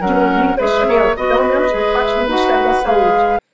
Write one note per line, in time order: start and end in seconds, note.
0.00 0.57 F#3
0.00 0.57 C#4
0.00 0.57 A#4
0.00 0.57 F#5
0.57 0.87 G#3
0.57 1.14 G#4
0.57 0.86 B4
0.57 1.15 E5
0.87 1.15 A#3
0.87 1.16 C#5
1.16 1.73 B3
1.16 1.69 F#4
1.16 1.41 D#5
1.16 1.98 D#5
1.41 3.39 B4
1.69 2.26 G#3
1.69 2.26 G#4
1.98 2.26 E5
2.26 2.83 D#4
2.26 2.83 F#4
2.26 2.84 F#5
2.83 3.39 G#3
2.83 3.39 G#4
2.83 3.39 F5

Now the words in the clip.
de, do investimento, pelo menos por parte do Ministério da Saúde,